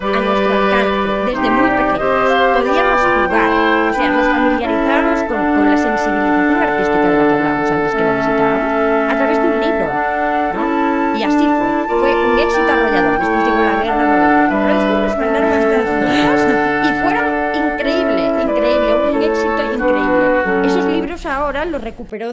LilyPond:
<<
  \new Staff \with { instrumentName = "flute" } { \time 4/4 \tempo 4 = 91 d''2 c''8 d''8 dis''8 f''8 | g''2. e''4 | fis''1 | e''2. fis''4 |
a''2. g''4~ | g''4 fis''4 e''2 | fis''2. e''4 | d''4 cis''4 b'4 a'4 | }
  \new Staff \with { instrumentName = "oboe" } { \time 4/4 b'2 g'4 c''4 | d''4 c''4 b'4 a'4~ | a'1~ | a'1~ |
a'2 d''2 | cis''4 a'4 b'4 a'4~ | a'1 | b'4 a'4 fis'2 | }
  \new Staff \with { instrumentName = "clarinet" } { \time 4/4 g'2 dis'4 g'4~ | g'8 f'8 e'4 d'4 e'4 | d'1 | cis'2. d'4 |
e'4 d'8 e'8 f'4 e'8 d'8 | e'4 d'2 cis'4 | d'2. e'4~ | e'2 d'4 cis'4 | }
  \new Staff \with { instrumentName = "bassoon" } { \time 4/4 g2 c4 c'4 | b4 a4 b4 cis'4 | d'2 d2 | a2. d'4 |
cis'4 d'4 ais2 | a4 d'4 g4 a4 | d2 d'4 cis'4 | gis4 a4 b4 fis4 | }
>>